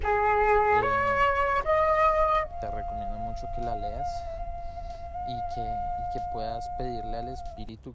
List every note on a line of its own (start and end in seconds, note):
0.03 0.81 G#4
0.81 1.63 C#5
1.64 2.43 D#5
2.43 7.69 F5